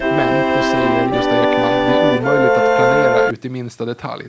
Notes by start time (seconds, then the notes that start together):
0.00 C4 E4 G4 C5
1.11 B3 D4 D5
2.19 A3 A4 C5 F5